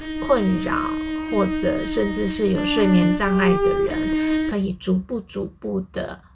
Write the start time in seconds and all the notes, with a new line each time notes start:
0.00 D#4
2.55 D4
3.22 G4
3.89 D#4